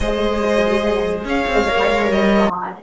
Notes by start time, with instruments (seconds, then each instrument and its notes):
0.00 cello G#3, viola G#4, violin C5 D#5
1.24 cello C#4, violin C#5 F5
1.47 cello C4
1.67 cello A#3, viola A#4
1.90 cello G#3
2.11 cello G3, violin D#5